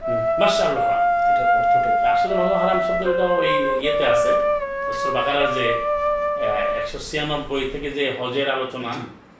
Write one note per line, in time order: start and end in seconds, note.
0.00 0.74 E5
0.74 2.27 F5
2.27 3.04 E5
3.05 3.81 C5
3.83 4.59 D5
4.59 5.36 C#5
5.38 6.92 D5